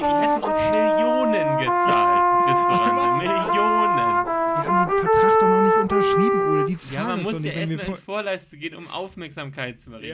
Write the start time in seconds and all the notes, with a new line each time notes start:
0.00 D4
0.46 D#4
1.65 F4
3.25 E4
3.47 F4
4.25 E4
4.67 F4
4.88 G4
5.05 A4
5.90 G4